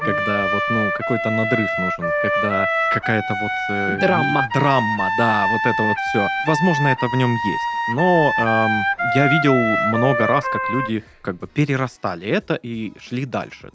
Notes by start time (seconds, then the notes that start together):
0.00 D5
1.00 E5
2.01 D5
2.49 E5
3.02 F#5
3.98 G5
4.49 A#5
4.97 A5
5.96 G5
6.46 A5
6.97 A#5
7.97 A5
8.45 G5
8.98 F5
9.44 E5
9.93 D5
10.43 C5